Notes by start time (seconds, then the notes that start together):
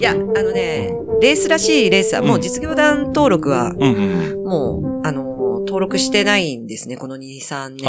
0.01 G3
0.27 A3
0.51 A#3
1.08 A3
1.33 G3
1.61 A3
2.14 B3
2.68 C4
3.20 D#3
3.48 F3
3.76 G3
4.83 C4
5.37 G3
5.89 C4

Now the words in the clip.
いや、あのね、レースらしいレースは、うんもう実業団登録は、うんうんうん。もう、あの、登録してないんですね、この2、3年。